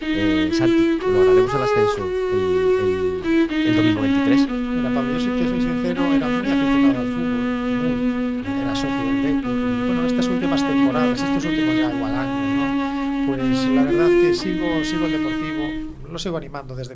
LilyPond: \new Staff \with { instrumentName = "viola" } { \time 4/4 \tempo 4 = 121 dis'4 e'4 fis'4 gis'4 | fis'2~ fis'8 e'8 dis'4 | cis'4 b2. | cis'8 b8 cis'4 b2~ |
b4 cis'2 b4~ | b4 cis'4 b8 cis'8 dis'4 | cis'2. c'4 | f'4 dis'2. | }